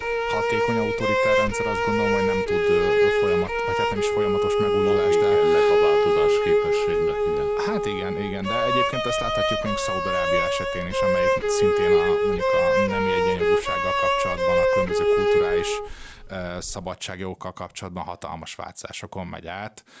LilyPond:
\new Staff \with { instrumentName = "violin" } { \time 4/4 \tempo 4 = 121 ais'2 c''4 ais'4~ | ais'4 gis'2 ais'4 | gis'1~ | gis'1~ |
gis'4 cis''4 dis''4. cis''8~ | cis''2 c''4 gis'4~ | gis'4 c''4 ais'4 gis'8 cis''8~ | cis''4 c''4 gis'2 | }